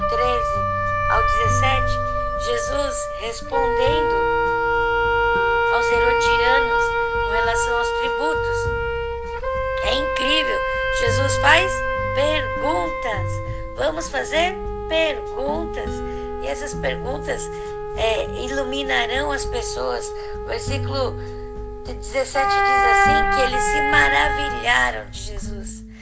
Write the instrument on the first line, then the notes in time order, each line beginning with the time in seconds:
oboe
0.00 D5
3.51 A#4
9.41 C5
14.09 G#4
22.33 G4
23.50 G#4